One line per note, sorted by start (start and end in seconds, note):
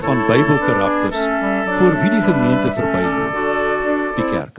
0.00 0.55 A3
0.00 0.56 E4
0.00 0.84 A4
0.00 0.54 C#5
0.54 1.11 B3
0.54 1.11 D4
0.54 1.09 D5
0.84 1.10 G#4
1.10 1.38 A3
1.10 1.67 C#4
1.10 2.20 A4
1.10 1.66 E5
1.40 1.64 G3
1.64 2.19 F#3
1.64 2.75 D4
1.64 1.93 D5
1.94 3.03 E5
2.21 2.76 G3
2.21 2.75 B4
2.75 3.31 A3
2.75 3.30 C#4
2.75 4.40 A4
3.03 4.40 D5
3.32 3.82 D3
3.32 4.14 F#4
3.82 4.10 D4
4.15 4.41 C4
4.15 4.41 E4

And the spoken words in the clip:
van Bybelkarakters voor wie die gemeente verbyloop, die kerk